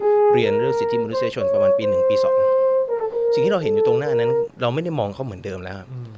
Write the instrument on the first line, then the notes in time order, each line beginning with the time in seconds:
horn
0.00 G#4
0.43 A#4
1.11 C5
1.37 C#5
1.80 C5
2.88 A#4
2.99 A4
3.12 A#4
3.60 A4
4.03 A#4